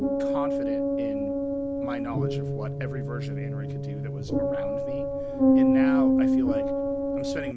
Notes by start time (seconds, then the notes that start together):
0.00 C#4
2.14 C#3
4.31 C#4
5.38 C4
6.45 C#4